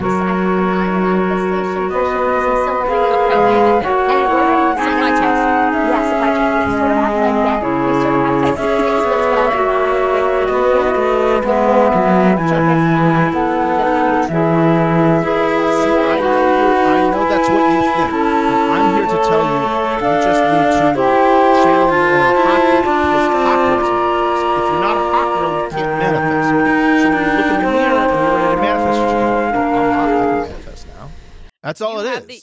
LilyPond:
<<
  \new Staff \with { instrumentName = "flute" } { \time 4/4 \tempo 4 = 63 cis''2 dis''4 f''4 | fis''4 gis''8 fis''8 e''4 dis''4 | cis''4 e''2 dis''4 | e''4 gis''4 fis''4 e''4~ |
e''4 fis''4 gis''4 a''4~ | a''4 f''4 g''4 a''4~ | a''4 ais''2 g''4~ | g''2 f''2 | }
  \new Staff \with { instrumentName = "saxophone" } { \time 4/4 ais'2 b'2 | cis''4 gis'2.~ | gis'4 cis''2 b'4~ | b'2 a'4 gis'4 |
b'2. a'4 | cis''4 d''4 c''2 | d''2. ais'4~ | ais'4 c''2 ais'8 gis'8 | }
  \new Staff \with { instrumentName = "clarinet" } { \time 4/4 fis'2. gis'4 | fis'8 e'8 dis'4. cis'4 c'8 | e'4 gis'4 fis'2 | b4 e'4. dis'8 e'4 |
gis'4 fis'4 e'2 | a'2 g'4 f'4~ | f'2. dis'4~ | dis'2. d'4 | }
  \new Staff \with { instrumentName = "cello" } { \time 4/4 fis2 b4 ais8 gis8 | ais4 c'4 cis'4 gis4 | cis4 cis'8 b8 ais4 b8 a8 | gis8 fis8 e4 b4 e4 |
e'4 dis'4 e'4 cis'4 | a4 d'4 e'4 f'8 e'8 | d'8 c'8 ais2 dis4 | dis'8 d'8 c'8 ais8 gis4 ais4 | }
>>